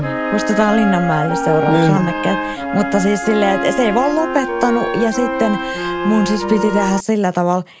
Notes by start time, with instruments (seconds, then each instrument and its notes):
0.00 bassoon C4, clarinet D#4, oboe G#4, flute D#5
0.64 clarinet C#4, bassoon C#4, flute F5
1.27 bassoon A#3, oboe A#4, flute G5
1.92 bassoon G#3, clarinet D#4, oboe C5, flute G#5
2.55 bassoon C#3, clarinet C#4, oboe G#4, flute F5
3.21 bassoon C#4, clarinet F4
4.16 bassoon C4, flute G5
4.45 bassoon A#3, oboe C#5
5.09 bassoon C4, clarinet E4, oboe C5
5.73 bassoon F3, clarinet F4, flute G#5
6.37 bassoon G3, oboe A#4, flute A#5